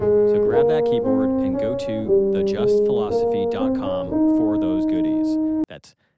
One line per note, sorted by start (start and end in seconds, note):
0.00 0.51 G#3
0.52 1.03 A#3
1.03 1.52 C4
1.52 2.04 C#4
2.07 2.56 G3
2.56 3.07 G#3
3.10 3.58 A#3
3.58 3.82 C4
3.82 4.08 C#4
4.11 5.64 D#4